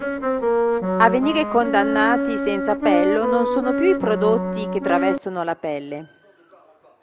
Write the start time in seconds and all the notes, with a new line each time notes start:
0.00 C#4
0.21 C4
0.40 A#3
0.80 F#3
1.20 G#3
1.59 C#4
2.80 D4
3.20 B3
3.60 C#4
4.00 F#3
4.80 C#4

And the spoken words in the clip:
A venire condannati senza appello non sono più i prodotti che travestono la pelle,